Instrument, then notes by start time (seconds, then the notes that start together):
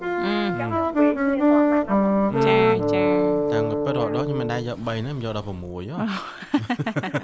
bassoon
0.00 F4
0.69 E4
0.94 D4
1.14 C#4
1.38 D4
1.88 G3
2.32 A3
2.77 D3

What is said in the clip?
អឺចាំវាវិញគ្នាត្រង់ហ្នឹងហ៎បងចាចា តាំងពីរហូតដល់ខ្ញុំមិនដែរយក3ណាខ្ញុំយកដល់6ហ៎